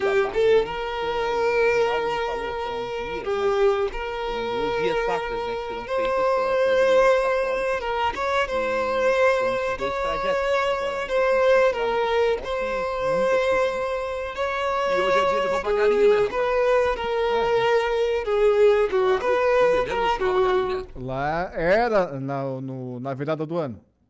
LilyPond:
\new Staff \with { instrumentName = "violin" } { \time 4/4 \tempo 4 = 92 g'8 a'8 ais'2.~ | ais'4 g'4 ais'2~ | ais'4 c''2. | ais'8 cis''8 c''2 cis''4~ |
cis''4 c''4 ais'4 c''4~ | c''2 cis''2 | gis'4 b'4 ais'2 | gis'4 fis'8 b'4 ais'8 fis'4 | }